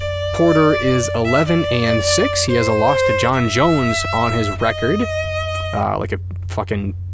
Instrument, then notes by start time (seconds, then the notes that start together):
violin
0.00 D5
1.24 E5
1.45 D5
2.48 C5
3.33 E5
4.58 D#5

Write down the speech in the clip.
Porter is 11 and 6. He has a loss to John Jones on his record, uh, like a fucking